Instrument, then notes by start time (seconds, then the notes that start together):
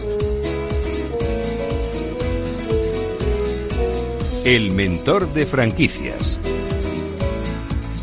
tuba
0.00 G#3
1.10 A#3
2.12 B3
2.65 A3
3.19 G#3
3.76 A#3
4.29 B3
5.35 F#3
6.42 G3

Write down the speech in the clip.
El mentor de franquicias.